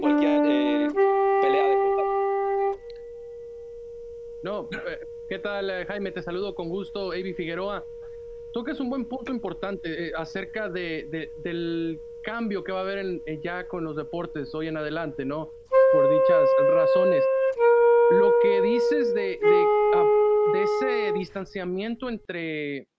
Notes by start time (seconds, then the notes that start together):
0.00 D4
0.93 G4
2.75 A#4
15.70 C5
17.55 A#4
19.39 G#4